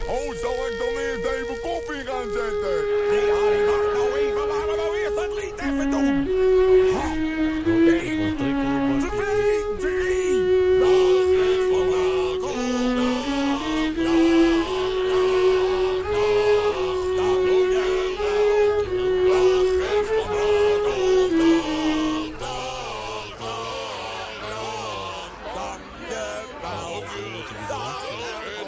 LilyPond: \new Staff \with { instrumentName = "viola" } { \time 4/4 \tempo 4 = 86 ais'2. gis'4~ | gis'1 | cis'4 fis'4 dis'4 e'8 dis'8 | cis'4 gis'4 fis'2~ |
fis'2 b4 cis'8 dis'8 | e'4 fis'2 gis'4 | fis'2 gis'4 fis'4~ | fis'8 gis'16 a'16 gis'4 fis'8 e'8 dis'4 | }